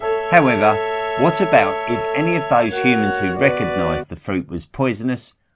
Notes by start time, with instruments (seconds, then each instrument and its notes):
0.00 tuba A3, saxophone A4, clarinet C#5 E5
2.68 tuba A#3, saxophone F#4, clarinet F#5
3.35 tuba B3, clarinet B4 D5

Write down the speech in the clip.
However, what about if any of those humans who recognized the fruit was poisonous